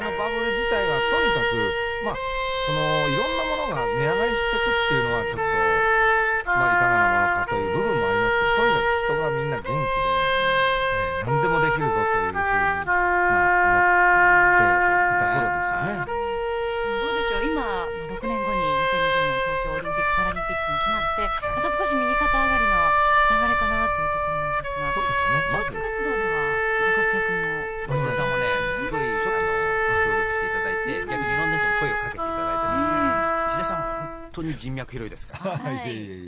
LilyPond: \new Staff \with { instrumentName = "oboe" } { \time 4/4 \tempo 4 = 56 ais'2 c''4. ais'8~ | ais'4 a'4 f'4 ais'4~ | ais'4 c''4. ais'8 a'8 g'8 | f'2. ais'4~ |
ais'4 c''4. d''8 e''4 | d''2. cis''4 | a'2 b'4 a'4~ | a'4 gis'4 e'2 | }